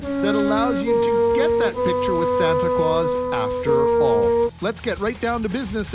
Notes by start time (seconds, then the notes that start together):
0.00 C#4
0.85 A#3
1.73 B3
3.64 A#3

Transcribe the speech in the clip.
that allows you to get that picture with Santa Claus after all. Let's get right down to business.